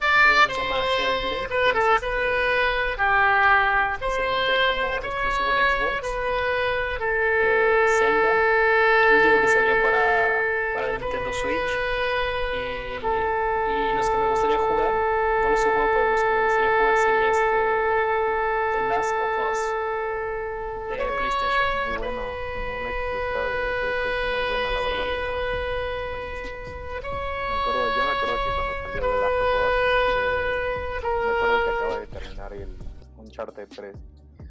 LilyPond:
\new Staff \with { instrumentName = "oboe" } { \time 4/4 \tempo 4 = 60 d''8 c''4 b'16 a'16 b'4 g'4 | c''4 cis''4 b'4 a'4~ | a'2. b'4~ | b'4 a'2.~ |
a'1~ | a'4 cis''4 b'2~ | b'2. cis''4~ | cis''4 b'2 ais'4 | }